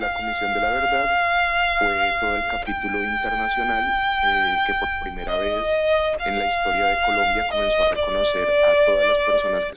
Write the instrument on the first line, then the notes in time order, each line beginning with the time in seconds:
violin
0.00 F5
2.66 G5
5.27 D#5
6.19 F5
7.50 D#5
7.95 D5